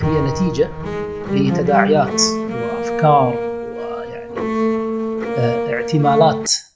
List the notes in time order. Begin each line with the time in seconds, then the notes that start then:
0.01 D#3
0.84 G#3
1.27 G3
1.48 F3
1.66 G3
2.09 A3
2.49 A#3
4.39 A3
5.24 A#3
6.03 A3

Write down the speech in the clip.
هي نتيجة لتداعيات وأفكار ويعني آه، اعتمالات